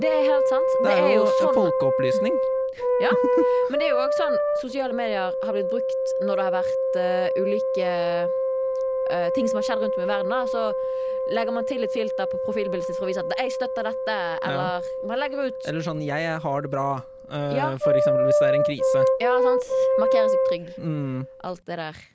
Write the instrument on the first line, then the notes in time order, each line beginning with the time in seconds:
horn
0.00 C5
2.78 B4
3.72 D5
4.67 C5
17.80 D5
18.78 C5
19.19 B4
19.67 C5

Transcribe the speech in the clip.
det er helt sant. Det er jo sånn folkeopplysning. Ja, men det er jo også sånn Sosiale medier har blitt brukt når det har vært uh, ulike uh, ting som har skjedd rundt om i verden. Da. Så legger man til et filter på profilbildet sitt for å vise at 'jeg støtter dette', eller man legger ut Eller sånn 'jeg har det bra', uh, Ja. for eksempel hvis det er en krise. Ja, sant. Markere seg trygg. Mm, Alt det der.